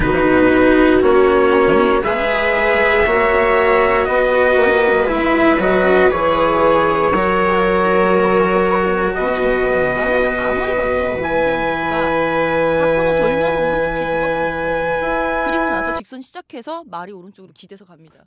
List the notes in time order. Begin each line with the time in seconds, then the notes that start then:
0.00 B3 D#4 F#4 B4
1.01 A#3 C#4 C#5
2.03 G#3 G#4 B4 E5
3.05 A#3 F#4 C#5
4.04 B3 B4 D#5
4.56 A#3
5.07 G#3 E4 E5
5.58 F#3 F#4 D#5
6.10 E3 G#4 C#5
7.12 F#3 F#4 A#4
9.14 B2 B4 D#5
11.17 E3 E4 G#5
15.00 E4